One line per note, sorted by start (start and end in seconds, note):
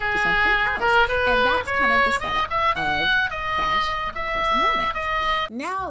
0.00 0.80 G#4
0.80 1.07 A#4
1.08 1.63 B4
1.66 2.19 C#5
2.19 2.47 D#5
2.49 2.75 E5
2.75 3.30 F#5
3.30 4.12 D#5
4.14 4.94 E5
4.94 5.48 D#5